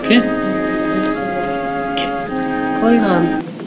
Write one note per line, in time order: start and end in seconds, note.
0.00 1.13 C4
0.00 1.13 D#4
0.00 3.41 G#4
0.00 1.14 D#5
1.13 2.27 C#4
1.13 2.28 C#4
1.13 2.27 F5
2.27 3.41 C4
2.27 3.40 D#4
2.27 3.41 G5